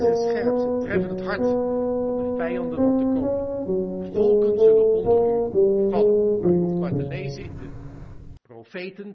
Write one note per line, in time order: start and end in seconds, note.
0.00 0.41 A#3
0.41 0.87 B3
0.93 1.37 F#3
1.37 2.76 B3
2.77 3.21 C4
3.21 3.66 C#4
3.66 4.12 F#3
4.14 4.57 G#3
4.57 5.03 A3
5.05 5.51 A#3
5.53 5.93 G3
5.93 6.39 G#3
6.43 6.89 F3
6.91 7.37 C#3